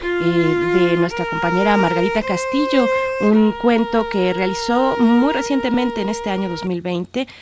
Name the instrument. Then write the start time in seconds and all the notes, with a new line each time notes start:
violin
0.02 F4
1.09 A#4
2.21 C5
3.34 A#4